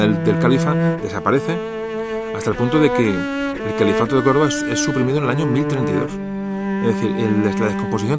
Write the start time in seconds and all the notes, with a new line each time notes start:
0.00 E3
0.98 A3
2.55 B3
3.05 C#4
3.58 A3
4.05 D4
5.08 D3
6.08 G3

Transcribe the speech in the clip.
del, del califa desaparece hasta el punto de que el califato de Córdoba es, es suprimido en el año 1032. Es decir, el, la descomposición